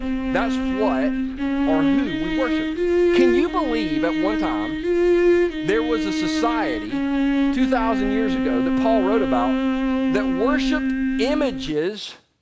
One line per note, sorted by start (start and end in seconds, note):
0.00 1.37 C4
1.38 2.06 C#4
2.06 2.75 D#4
2.76 3.45 F4
3.47 4.83 D#4
4.83 5.50 F4
5.50 6.87 D#4
6.91 7.56 C#4
7.56 11.70 C4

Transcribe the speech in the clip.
that's what or who we worship. Can you believe at one time there was a society 2,000 years ago that Paul wrote about that worshiped images,